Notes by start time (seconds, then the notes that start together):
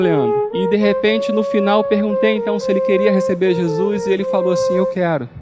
0.00 G#4
0.50 A#4
0.79 C5
1.04 C#5
2.09 C5
2.35 A#4
2.60 C5
3.44 A#4
3.65 A4
3.91 A#4
4.18 C5